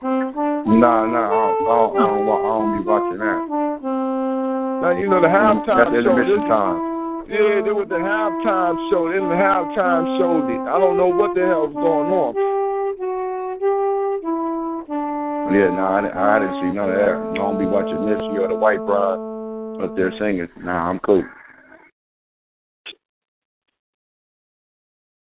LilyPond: \new Staff \with { instrumentName = "saxophone" } { \time 4/4 \tempo 4 = 95 c'8 d'8 e'4 a'4 g'4 | e'8 f'8 e'8 d'8 c'2 | d'4 c'16 d'16 c'8 d'8 e'4 a8~ | a8 e'2 d'4 c'8~ |
c'4 g'8 f'8 e'8 d'4 g'8~ | g'8 fis'4 g'4 e'4 d'8~ | d'4. cis'4 a4.~ | a1 | }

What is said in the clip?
Nah, nah, I don't, I don't, I don't, I don't be watching that. Now you know the halftime That's show. intermission this- time. Yeah, there was the halftime show. They Then the halftime show did. I don't know what the hell was going on. Yeah, no, I, I didn't see none of that. I don't be watching Missy or the White Bride up there singing. Nah, I'm cool.